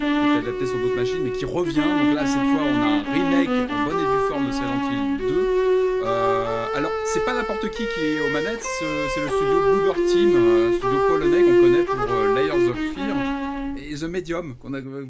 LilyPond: \new Staff \with { instrumentName = "viola" } { \time 4/4 \tempo 4 = 139 d'4 fis'2~ fis'8. e'16 | d'4 cis'4 d'4 cis'4 | b8 d'8 g'4 cis'2 | fis'2 g'4 a'4~ |
a'2 ais'2 | c''4. g'4. f'4~ | f'4 g'4 f'4. g'16 gis'16 | g'4 f'8 dis'8 cis'2 | }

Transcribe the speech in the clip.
qui est adapté sur d'autres machines, mais qui revient. Donc là, cette fois, on a un remake en bonne et due forme de Silent Hill 2. Euh, alors, c'est pas n'importe qui qui est aux manettes, c'est le studio Bluebird Team, un studio polonais qu'on connaît pour euh, Layers of Fear et The Medium, qu'on a,